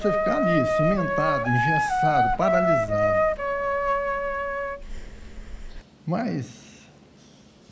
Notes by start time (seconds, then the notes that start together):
0.00 D#5
0.96 C#5
1.44 G#5
1.88 F#5
2.39 E5
2.87 D#5
3.37 C#5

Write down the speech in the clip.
você ficar ali, cimentado, engessado, paralisado. Mas